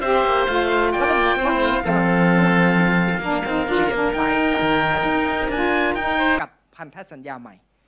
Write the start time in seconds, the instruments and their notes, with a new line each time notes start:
0.00 cello C4, saxophone G4, oboe C5 E5
0.24 cello A#3
0.46 cello A3, saxophone F4, oboe F5
0.91 cello A#3, oboe D5 G5
1.35 cello C4, saxophone E4, oboe C5
1.63 oboe F5
1.83 cello F3, saxophone C4, oboe A4
3.19 cello A#3, saxophone D4, oboe A#4
3.45 cello C4, saxophone D#4
3.67 cello D4, saxophone F4
3.89 cello A#3, saxophone D4
4.13 cello D#4, saxophone D#4, oboe G5
4.61 cello D#3
5.03 cello D#4
5.48 cello D4, saxophone F4, oboe G#5
5.94 cello D#4, saxophone D#4, oboe G5
6.18 oboe C5